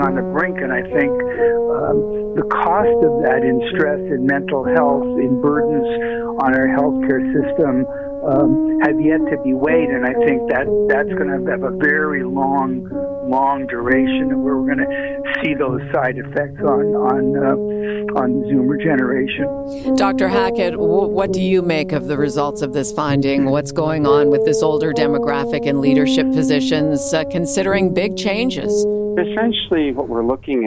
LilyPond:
\new Staff \with { instrumentName = "tuba" } { \time 4/4 \tempo 4 = 65 fis4 b8 ais8 gis4 ais4 | fis4 b4 ais4 c'4 | cis'4 dis'4 cis'8 b8 ais8 gis8 | fis2 cis'4 c'4 |
cis'4 cis4 gis2~ | gis4 cis'8 c'8 ais8 gis8 fis4 | gis4 cis4 a4 ais4 | c'4 cis'4 fis4 gis4 | }